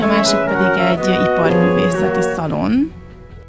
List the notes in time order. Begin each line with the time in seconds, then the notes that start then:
0.00 A3 C#4 C#5 E5
0.25 G#3 B4
0.46 F#3 A#4 F#5
0.77 E5
0.96 B3 F#4 D#5
1.44 F3 G#4 C#5
1.93 F#3 A#3 F#4